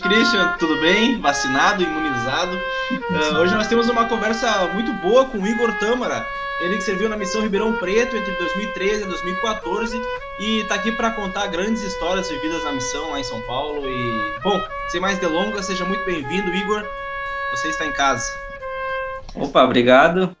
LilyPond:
\new Staff \with { instrumentName = "oboe" } { \time 4/4 \tempo 4 = 100 f'4 ais'4 gis'4 g'4 | c''4 ais'8 f'8 g'2~ | g'4 gis'4 cis''2 | c''8 ais'8 c''2 cis''4 |
ais'8 b'8 cis''2 b'4~ | b'2. cis''4 | dis''8 cis''8 c''4 cis''4 gis'4 | cis''2. c''4 | }